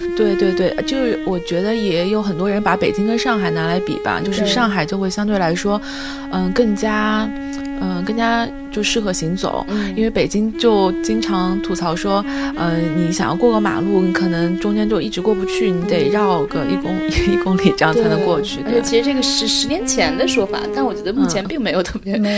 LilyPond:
\new Staff \with { instrumentName = "viola" } { \time 4/4 \tempo 4 = 91 f'4 dis'4 ais'4 gis'4~ | gis'1 | cis'1~ | cis'1 |
e'2 dis'8 cis'8 dis'4 | e'2. fis'4 | gis'4 cis'8 dis'8 f'8 g'8 gis'4 | cis'2 c'4 gis4 | }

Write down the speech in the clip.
对对对，就是我觉得也有很多人把北京跟上海拿来比吧，就是上海就会相对来说，嗯，更加。嗯，更加就适合行走，因为北京就经常吐槽说，呃，你想要过个马路，你可能中间就一直过不去，你得绕个一公 一公里这样才能过去。而且其实这个是十年前的说法，但我觉得目前并没有特别